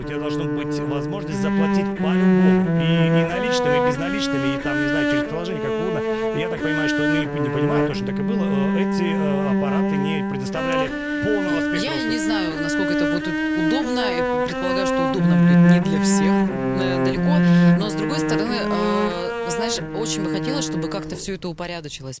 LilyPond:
\new Staff \with { instrumentName = "cello" } { \time 4/4 \tempo 4 = 91 d2 g4 fis4 | e4 b4 cis'4 d'4 | a2 d'4 d4 | g1 |
c'8 d'4. dis'4 d'4 | dis'4 b4 c'4 f4 | g4 c4 f4 dis4 | gis4 ais4 dis2 | }